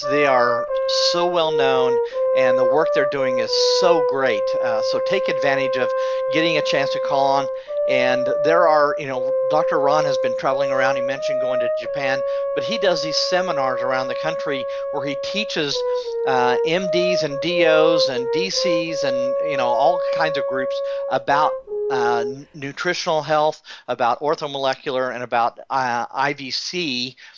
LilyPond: \new Staff \with { instrumentName = "horn" } { \time 4/4 \tempo 4 = 86 d''4 c''4 ais'4 c''4 | d''8 c''8 b'4 c''2~ | c''2. d''4~ | d''4 c''2 cis''4 |
dis''4 cis''2.~ | cis''2~ cis''8 b'8 ais'4 | dis''8. cis''16 c''4 ais'8 c''8 cis''4~ | cis''2~ cis''8 c''8 gis'4 | }